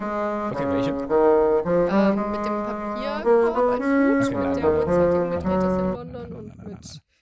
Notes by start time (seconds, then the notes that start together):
0.00 G#3
0.53 C#3
1.08 D#3
1.64 F3
1.90 G3
2.15 G#3
3.23 A#3
3.53 B3
3.78 C#4
4.32 C#3
4.60 D#3
4.85 F3
5.43 F#3